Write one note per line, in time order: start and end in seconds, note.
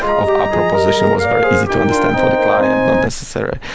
0.00 0.23 G#3
0.00 0.24 F4
0.00 1.18 D#5
0.06 1.18 A#5
0.23 0.47 G3
0.23 0.50 G4
0.50 0.72 F3
0.50 0.73 G#4
0.72 0.95 G3
0.72 1.42 A#4
0.95 1.19 G#3
1.18 1.68 A#3
1.18 1.42 D5
1.18 1.65 F5
1.42 1.66 G#4
1.42 1.65 C5
1.66 1.90 D#4
1.66 1.89 G4
1.66 2.15 A#4
1.66 2.62 G5
1.90 2.14 D4
1.90 2.12 F4
2.12 2.37 C4
2.12 3.07 D#4
2.12 3.07 C5
2.37 2.58 A#3
2.58 3.05 C4
2.58 3.07 G#5